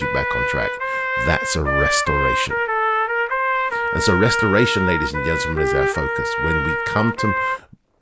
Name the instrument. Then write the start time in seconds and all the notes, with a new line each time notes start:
trumpet
0.00 B4
0.79 C5
1.65 D5
2.05 C5
2.49 A#4
2.67 A4
3.07 A#4
3.29 C5
3.70 A#4
5.13 B4
5.56 G4
5.93 A#4
7.17 C5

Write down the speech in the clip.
you back on track. That's a restoration. And so restoration ladies and gentlemen is our focus. When we come to